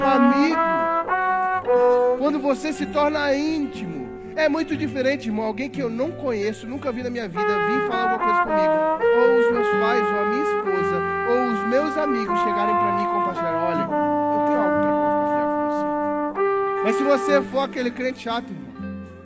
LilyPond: \new Staff \with { instrumentName = "trombone" } { \time 4/4 \tempo 4 = 110 cis'4 e'4 fis'4 b4 | fis'1~ | fis'1~ | fis'4. gis'4 fis'8 f'8 dis'8~ |
dis'8 ais'4 gis'2 g'8~ | g'2~ g'8 f'4.~ | f'8 e'4 d'2~ d'8~ | d'2 g'2 | }